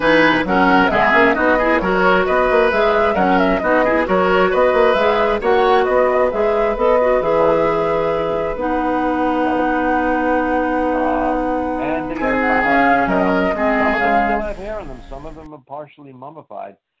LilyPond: <<
  \new Staff \with { instrumentName = "flute" } { \time 4/4 \tempo 4 = 133 gis''4 fis''4 e''4 dis''4 | cis''4 dis''4 e''4 fis''8 e''8 | dis''4 cis''4 dis''4 e''4 | fis''4 dis''4 e''4 dis''4 |
e''2. fis''4~ | fis''1~ | fis''2. gis''8 fis''8 | f''4 dis''2 f''4 | }
  \new Staff \with { instrumentName = "oboe" } { \time 4/4 b'4 ais'4 gis'4 fis'8 gis'8 | ais'4 b'2 ais'4 | fis'8 gis'8 ais'4 b'2 | cis''4 b'2.~ |
b'1~ | b'1~ | b'2. gis'4~ | gis'4 ais'4 gis'2 | }
  \new Staff \with { instrumentName = "clarinet" } { \time 4/4 dis'4 cis'4 b8 cis'8 dis'8 e'8 | fis'2 gis'4 cis'4 | dis'8 e'8 fis'2 gis'4 | fis'2 gis'4 a'8 fis'8 |
gis'2. dis'4~ | dis'1~ | dis'1 | cis'2 c'4 gis4 | }
  \new Staff \with { instrumentName = "bassoon" } { \time 4/4 e4 fis4 gis8 ais8 b4 | fis4 b8 ais8 gis4 fis4 | b4 fis4 b8 ais8 gis4 | ais4 b4 gis4 b4 |
e2. b4~ | b1~ | b2. c'4 | cis'4 fis4 gis4 cis4 | }
>>